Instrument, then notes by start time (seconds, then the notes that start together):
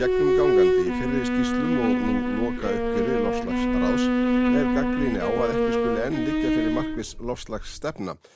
viola
0.00 F#4
0.86 B3
2.64 A#3
3.48 B3
5.21 A#3
6.12 D#4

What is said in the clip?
Gegnum gangandi í fyrri skýslum og nú loka uppgjöri lofslagsráðs er gaggríni á að ekki skuli enn liggja fyrir markvis lofslagsstefna